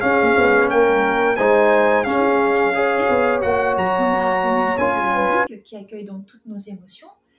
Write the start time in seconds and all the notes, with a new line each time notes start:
0.00 C#4 G#4 F5
0.37 B3
0.70 A#3 A#4 G5
1.36 G#3 D#4 C5 G#5
2.04 C#4 G#4 F5
2.74 G#4 C#5
3.09 B3
3.41 A#3 F#4 F#5
3.76 F#3 A#5
4.77 C#4 F4 G#5
5.13 B4